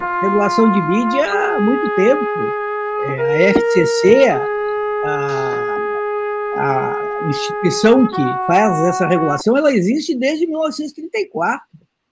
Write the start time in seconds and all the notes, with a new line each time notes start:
0.00 F4
1.29 G#4
3.17 A#4
4.31 G#4
8.12 F#4